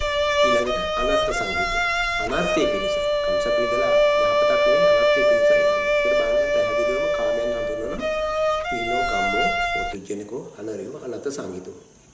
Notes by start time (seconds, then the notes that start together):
0.00 D5
0.66 D#5
1.31 F5
2.30 D#5
2.60 D5
7.99 D#5
8.64 F5